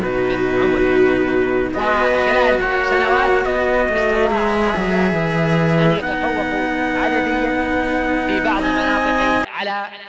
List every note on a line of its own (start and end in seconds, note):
0.00 1.72 B2
0.00 1.74 D#4
0.00 1.71 F#4
0.00 1.72 B4
1.73 2.59 B3
1.73 4.28 F#4
1.73 2.60 B4
1.73 2.59 D#5
2.59 3.45 A#3
2.59 3.45 C#5
2.59 3.44 F#5
3.44 3.88 B3
3.44 8.58 B4
3.44 4.30 D#5
3.89 4.30 A3
4.28 4.73 G#3
4.28 5.99 G#4
4.28 6.01 E5
4.76 5.12 F#3
5.12 5.98 E3
5.99 8.56 B3
5.99 9.42 D#4
5.99 8.58 F#5
8.58 9.45 C4
8.58 9.44 D#5
8.58 9.45 G#5